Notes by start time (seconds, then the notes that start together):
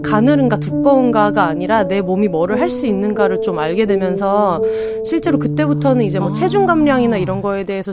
0.00 D3
0.69 D4
1.77 C#4
2.49 B3
3.13 A3
3.86 G3
4.55 A3
5.23 D3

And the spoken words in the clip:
가늘은가, 두꺼운가가 아니라 내 몸이 뭐를 할수 있는가를 좀 알게 되면서 실제로 그때부터는 이제 뭐 아. 체중 감량이나 이런 거에 대해서